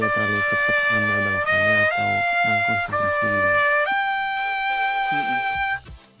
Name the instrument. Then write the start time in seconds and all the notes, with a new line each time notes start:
trumpet
0.00 D5
1.45 D#5
1.90 F5
2.91 D5
3.85 G5